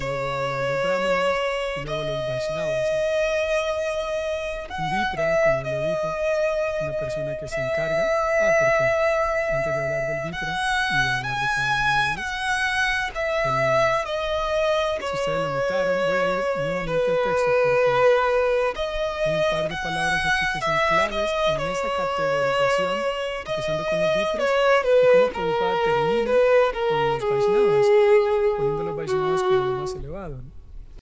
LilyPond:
\new Staff \with { instrumentName = "violin" } { \time 4/4 \tempo 4 = 64 cis''2 dis''2~ | dis''4 fis''8 e''8 dis''2 | e''2. fis''4 | gis''4 fis''4 e''4 dis''4 |
cis''2 b'2 | dis''4 fis''4 e''8 dis''8 cis''4~ | cis''4 dis''4 cis''8 b'8 ais'4 | b'8 ais'8 gis'2 fis'4 | }